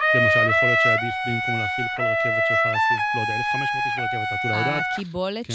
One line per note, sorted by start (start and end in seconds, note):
0.00 0.49 D#5
0.49 0.98 E5
0.98 1.98 F#5
1.98 2.73 E5
2.73 2.98 A5
2.98 3.98 G#5
3.98 4.98 F#5